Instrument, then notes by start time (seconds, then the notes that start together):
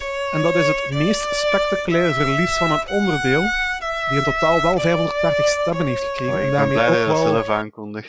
violin
0.00 C#5
0.91 D5
1.90 E5
2.87 F#5
3.81 E5
4.76 D5
5.72 C#5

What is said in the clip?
En dat is het meest spectaculaire verlies van een onderdeel, die in totaal wel 530 stemmen heeft gekregen. Oh, en ik ben daarmee blij dat je ook dat wel... zelf aankondigt.